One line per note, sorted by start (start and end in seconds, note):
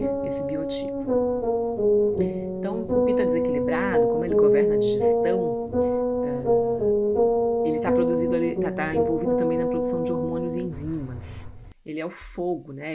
0.00 1.07 C#4
1.07 1.42 B3
1.42 1.77 A#3
1.77 2.12 G#3
2.17 2.88 F#3
2.89 3.91 B3
3.91 4.27 A#3
4.29 4.99 G#3
4.99 5.71 A#3
5.72 6.44 B3
6.45 6.79 A#3
6.79 7.15 G#3
7.15 7.86 A#3
7.86 8.55 B3
8.55 8.91 F#3
8.94 9.24 A#3
9.24 10.67 B3